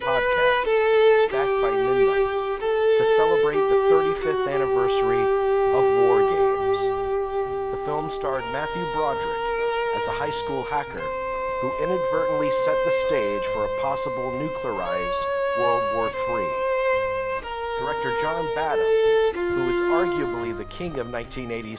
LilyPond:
\new Staff \with { instrumentName = "violin" } { \time 4/4 \tempo 4 = 93 b'4 a'4 g'2 | a'4. g'4 fis'8 g'4~ | g'1~ | g'4 ais'2.~ |
ais'4 c''2.~ | c''2. cis''4~ | cis''4 c''2 ais'4~ | ais'4 a'4 f'2 | }